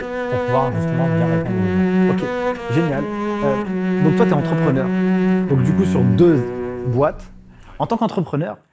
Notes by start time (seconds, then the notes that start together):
0.00 B3
0.72 E3
1.46 F#3
2.19 B3
2.55 A#3
2.95 G#3
3.66 F#3
4.39 E3
4.74 F#3
5.51 F#2
6.25 B2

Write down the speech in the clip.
pour pouvoir justement bien répondre aux besoins. Ok, génial. donc, toi, tu es entrepreneur. Donc, du coup, sur deux boîtes, en tant qu'entrepreneur,